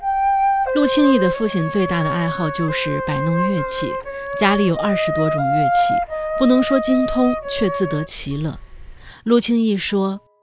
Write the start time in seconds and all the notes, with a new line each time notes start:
0.00 G5
0.66 C5
1.33 C#5
2.68 C5
4.04 C#5
4.73 D#5
5.37 F5
6.08 D#5
7.42 C#5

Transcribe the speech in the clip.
陆清义的父亲最大的爱好就是摆弄乐器，家里有二十多种乐器，不能说精通，却自得其乐。陆清义说，